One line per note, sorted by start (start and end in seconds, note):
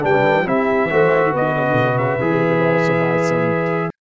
0.00 0.46 G3
0.00 0.43 D4
0.00 0.45 B4
0.00 0.47 G5
0.45 0.89 C4
0.45 0.89 E4
0.45 0.89 G4
0.45 1.34 E5
0.89 1.33 A3
0.89 2.20 F#4
0.89 1.30 C5
1.30 1.72 B3
1.30 3.90 B4
1.30 1.97 D#5
1.72 2.15 B2
1.97 3.90 E5
2.20 3.90 E3
2.20 3.90 G#4